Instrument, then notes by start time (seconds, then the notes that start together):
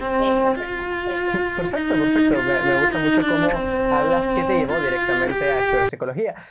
cello
0.00 C4
0.55 F4
1.74 D#4
2.35 F4
2.91 D#4
3.21 D4
3.52 C4
4.68 F4
5.30 G4